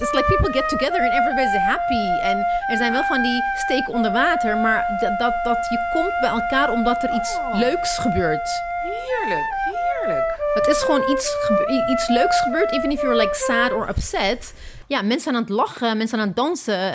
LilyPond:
\new Staff \with { instrumentName = "flute" } { \time 4/4 \tempo 4 = 139 d''4 dis''4 f''4 g''4 | f''2 g''2~ | g''4 f''2.~ | f''1~ |
f''1~ | f''4 a''4 g''8 f''8 e''4 | d''4 c''4 d''4 e''4 | f''4 e''4 d''4 c''4 | }